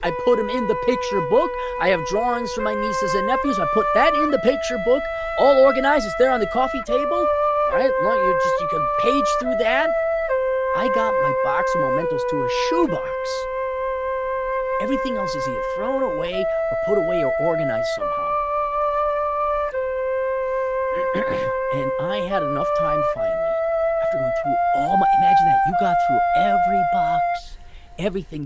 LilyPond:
\new Staff \with { instrumentName = "flute" } { \time 4/4 \tempo 4 = 70 b'2. c''4 | d''4 e''2. | d''4 c''4 d''4 e''4 | c''2 b'4 c''4~ |
c''2. e''4~ | e''4 d''2 c''4~ | c''2 d''4 e''4~ | e''8 f''8 g''4 f''2 | }